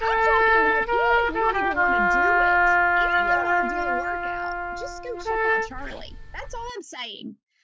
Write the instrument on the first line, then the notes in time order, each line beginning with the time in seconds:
oboe
0.00 A4
0.87 A#4
1.34 A4
1.53 G4
1.75 F4
5.25 A4